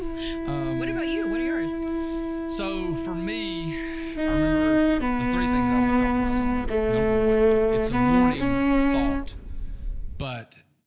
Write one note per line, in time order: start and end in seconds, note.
0.00 4.16 E4
4.16 5.00 D#4
5.00 6.66 B3
6.69 7.91 A3
7.91 8.33 B3
8.39 9.22 C#4